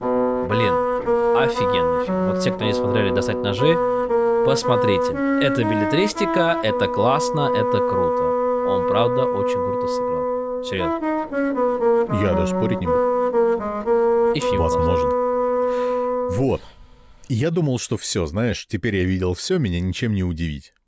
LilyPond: \new Staff \with { instrumentName = "bassoon" } { \time 4/4 \tempo 4 = 117 b,4 b4 ais4 b4 | fis4 b,2 b4 | ais4 b4 cis'4 dis'4 | e'4 b2.~ |
b1~ | b4 e'8 dis'8 cis'8 b8 ais8 gis8 | fis4 b4 ais8 gis8 ais4 | b1 | }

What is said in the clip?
Блин, офигенный фильм. Вот все, кто не смотрели «Достать ножи», посмотрите. Это билетристика, это классно, это круто. Он, правда, очень круто сыграл. Серьезно. Я даже спорить не буду. И фильм классный. Возможно. Вот. И я думал, что все, знаешь, теперь я видел все, меня ничем не удивить.